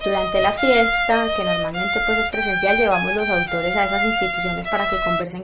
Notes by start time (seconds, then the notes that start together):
0.00 D#5
0.57 F5
1.11 D#5
1.73 F5
2.32 G5
2.90 G#5
3.19 G5
3.47 F5
4.64 E5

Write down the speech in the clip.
durante la fiesta, que normalmente pues es presencial, llevamos los autores a esas instituciones para que conversen